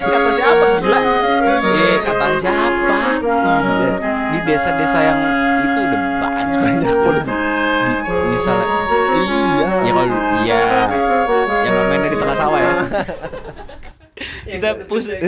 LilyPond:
<<
  \new Staff \with { instrumentName = "flute" } { \time 4/4 \tempo 4 = 149 f''4 fis''4 gis''8 fis''8 f''4 | dis''2 cis''2 | f''4 dis''2 f''4~ | f''1~ |
f''4 g''4 gis''2~ | gis''4 ais''2 gis''4 | ais''4 gis''4 fis''4 f''4 | fis''8 f''8 dis''2 cis''4 | }
  \new Staff \with { instrumentName = "oboe" } { \time 4/4 cis''2 dis''4. cis''8~ | cis''4 c''4 gis'2 | ais'2 gis'2~ | gis'1~ |
gis'4 ais'4 c''2 | cis''1~ | cis''4 c''4 cis''8 dis''8 cis''4~ | cis''2~ cis''8 c''8 gis'4 | }
  \new Staff \with { instrumentName = "clarinet" } { \time 4/4 gis'4 ais'4 gis'4. ais'16 b'16 | ais'4 gis'8 fis'8 f'4. dis'8 | cis'2 c'4 cis'4~ | cis'1~ |
cis'2 dis'2 | gis'2 fis'4 f'4 | fis'8 f'8 dis'4 ais'4 gis'4 | fis'8 gis'8 ais'4 gis'8. fis'16 f'4 | }
  \new Staff \with { instrumentName = "bassoon" } { \time 4/4 cis'4 ais4 c'4 cis'4 | fis4 gis4 cis4 cis'8 c'8 | ais8 gis8 fis4 gis4 cis4~ | cis1 |
cis'4 ais4 gis2 | f4 fis8 gis8 ais8 c'8 cis'4 | fis4 gis4 ais8 c'8 cis'8 c'8 | ais8 gis8 fis4 gis4 cis4 | }
>>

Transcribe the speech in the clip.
Kata siapa gila? Iya. Eh, kata siapa? Iya. Di desa-desa yang itu udah banyak Banyak 4G. Di misalnya Iya. Ya kalau iya yang nggak mainnya di tengah sawah ya. kita push